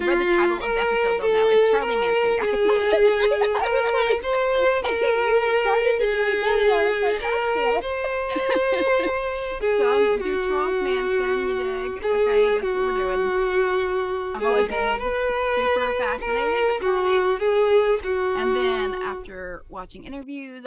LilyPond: \new Staff \with { instrumentName = "violin" } { \time 4/4 \tempo 4 = 100 f'4 ais'4 a'4 ais'4 | gis'2 ais'4 c''4 | ais'2 gis'2 | ais'4 c''2. |
gis'4 fis'2. | gis'4 fis'2. | gis'8 ais'8 b'2 ais'4 | fis'4 gis'4 fis'2 | }